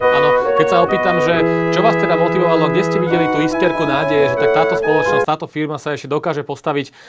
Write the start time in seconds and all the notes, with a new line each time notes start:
0.00 B3 F#4 B4 D#5
0.42 A#3 C#5
0.87 B3 B4 D#5
1.31 E3 G#4 E5
3.05 D#4 F#4 F#5
3.50 E4 G#5
3.73 D#4
3.93 C#4 C#5
4.16 B3
4.36 A3 F#5
4.81 D#4 B4 G#5
5.04 G#3 F4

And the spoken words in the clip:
Áno, keď sa opýtam, že čo vás teda motivovalo, kde ste videli tú iskerku nádeje, že tak táto spoločnosť, táto firma sa ešte dokáže postaviť